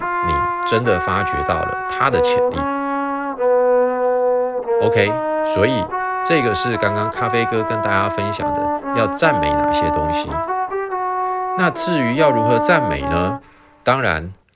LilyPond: \new Staff \with { instrumentName = "trombone" } { \time 4/4 \tempo 4 = 143 f'2 fis'2~ | fis'4 b4 cis'2 | b2. ais4 | dis'2 fis'2 |
e'4 fis'4 e'2 | d'4 cis'4 d'2~ | d'8 e'8 fis'8 g'8 fis'2 | e'4 d'2 cis'4 | }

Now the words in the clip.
你真的发掘到了他的潜力。OK，所以这个是刚刚咖啡哥跟大家分享的，要赞美哪些东西。那至于要如何赞美呢？当然，